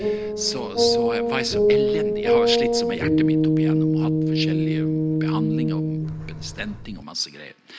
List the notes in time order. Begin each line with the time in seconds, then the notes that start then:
0.00 G#3
0.75 A#3
1.52 G#3
2.24 A#3
3.01 D#3